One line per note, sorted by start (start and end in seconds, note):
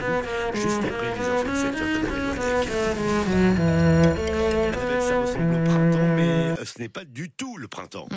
0.00 0.24 B3
0.24 0.53 A#3
0.53 0.83 G#3
0.89 1.16 A#3
1.16 1.45 B3
1.45 1.73 C#4
1.73 2.03 D#4
2.09 2.36 C#4
2.36 2.66 B3
2.68 2.96 A3
2.96 3.26 G#3
3.26 3.56 F#3
3.56 4.16 E3
4.16 4.73 A3
4.73 5.33 B3
5.38 6.56 E3